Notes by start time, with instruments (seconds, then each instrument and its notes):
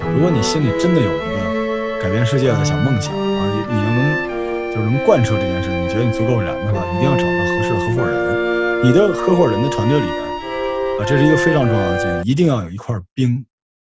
0.00 double bass E3, viola B3, horn G#4, oboe E5
0.29 double bass F#3, horn A4
0.59 double bass G#3, viola E4, horn B4
1.20 double bass A3, viola A4, horn C#5
2.44 double bass D3, horn D5, oboe F#5
3.04 double bass G3, viola G4, oboe A#5
3.67 double bass D4, viola F4, oboe A5
3.99 double bass C4
4.28 double bass A#3, oboe G5
4.89 double bass C4, viola E4, horn C5
6.72 double bass F3, viola F4, oboe A5
7.95 double bass A#3, horn D5, oboe F5
9.17 oboe A#5
9.80 double bass D4
10.38 double bass E4, viola G4, horn C5
10.99 double bass F4, viola F4, oboe A5
11.60 double bass B3, horn D5, oboe G5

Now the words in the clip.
如果你心里真的有一个。改变世界的小梦想啊！你又能就是能贯彻这件事情，你觉得你足够燃的话，你一定要找到合适的合伙人。你的合伙人的团队里边啊，这是一个非常重要的建议，一定要有一块冰，